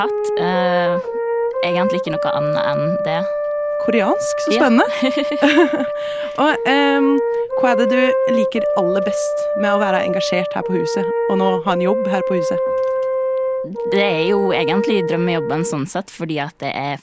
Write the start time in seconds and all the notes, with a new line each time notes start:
0.00 G#4
0.52 C5
1.04 A#4
1.53 C5
2.06 D5
6.48 A#4
7.49 C5
8.54 D5
10.60 A#4
11.65 C5
13.74 A#4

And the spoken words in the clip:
hatt. Uh, egentlig ikke noe annet enn det. Koreansk, så Ja. spennende. og um, hva er det du liker aller best med å være engasjert her på huset, og nå ha en jobb her på huset? Det er jo egentlig drømmejobben sånn sett, fordi at jeg